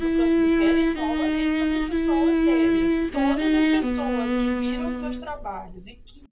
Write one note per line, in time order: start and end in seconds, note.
0.00 0.95 E4
0.95 1.90 D#4
1.90 3.10 E4
3.13 3.37 C#4
3.37 3.82 D#4
3.82 5.24 B3